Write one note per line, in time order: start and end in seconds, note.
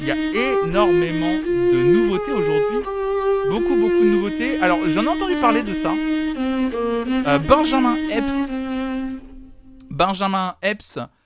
0.00 0.34 D#4
0.34 0.69 G4
0.73 1.07 F4
1.07 1.42 D#4
1.44 2.12 F4
2.12 2.82 G#4
2.84 3.55 G4
3.56 4.24 F4
4.24 5.28 D#4
5.28 5.63 D4
5.66 6.35 D#4
6.35 6.70 C4
6.72 7.06 A#3
7.06 7.23 C4
7.23 7.41 C#4
7.43 8.12 D#4
8.12 8.47 C#4
8.47 9.18 C4